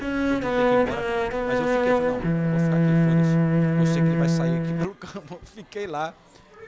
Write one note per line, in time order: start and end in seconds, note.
0.00 0.42 C#4
0.42 0.86 B3
0.89 1.31 A#3
1.31 2.19 B3
2.23 4.85 E3